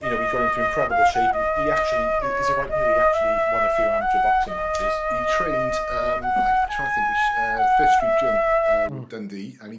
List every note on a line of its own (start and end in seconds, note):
0.01 0.89 D#5
0.89 1.11 F5
1.12 1.32 F#5
1.32 2.21 D#5
2.21 2.65 C#5
2.69 3.13 D#5
3.13 4.01 E5
4.01 4.45 F#5
4.46 6.21 D#5
6.21 6.66 F#5
6.68 7.56 G#5
7.56 8.00 F#5
8.00 8.88 E5